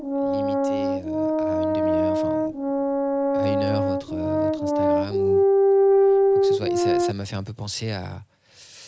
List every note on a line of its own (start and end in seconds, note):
0.00 1.01 C#4
1.01 2.51 D#4
2.51 4.04 C#4
4.08 4.57 D#4
4.57 5.08 D4
5.10 6.61 G4
6.61 7.11 F4